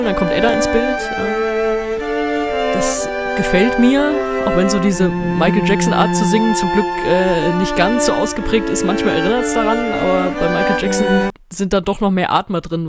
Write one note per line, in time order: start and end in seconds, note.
0.00 0.98 B3
0.00 0.96 D4
0.00 1.00 D5
0.00 1.99 G5
0.96 1.97 A3
0.96 2.93 A4
0.96 1.99 E5
1.99 2.48 D4
1.99 3.95 D5
1.99 2.98 F5
2.50 2.97 C4
2.95 3.95 B3
2.95 4.92 G4
2.95 3.96 G5
3.95 4.92 C4
3.95 7.39 C5
3.95 4.92 E5
4.92 6.39 F3
4.92 8.37 F4
4.92 8.85 A5
6.40 7.37 F4
7.37 8.35 D4
7.37 8.37 D5
8.36 9.35 C#4
8.36 9.34 E4
8.36 10.34 A4
8.85 9.34 G5
9.34 11.30 D4
9.34 9.85 D4
9.34 10.34 F5
9.87 10.33 C#4
10.33 10.82 B3
10.33 10.82 D5
10.33 10.84 G5
10.82 11.30 G3
10.82 11.30 B4
10.82 11.30 F#5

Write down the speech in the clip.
Und dann kommt Edda ins Bild. Äh, das gefällt mir, auch wenn so diese Michael Jackson-Art zu singen zum Glück äh, nicht ganz so ausgeprägt ist. Manchmal erinnert es daran, aber bei Michael Jackson sind da doch noch mehr Atmer drin,